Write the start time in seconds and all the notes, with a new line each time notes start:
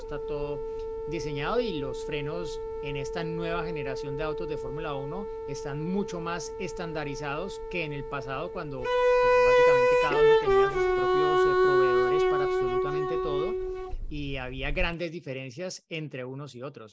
0.00 A4
8.84 B4
10.13 A4
10.44 G4
10.74 F#4